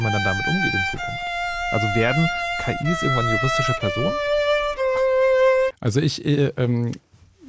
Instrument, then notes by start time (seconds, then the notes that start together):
violin
0.00 G5
0.97 F5
2.84 E5
3.81 D5
4.76 C5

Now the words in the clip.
man dann damit umgeht in Zukunft. Also werden KIs irgendwann juristische Personen? Also ich, äh, ähm,